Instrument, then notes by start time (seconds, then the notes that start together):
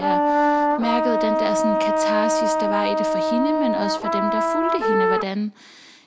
trombone
0.00 D4
0.81 D#4
4.03 E4
4.80 A4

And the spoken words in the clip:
jeg mærkede den der sådan katarsis, der var i det for hende, men også for dem, der fulgte hende, hvordan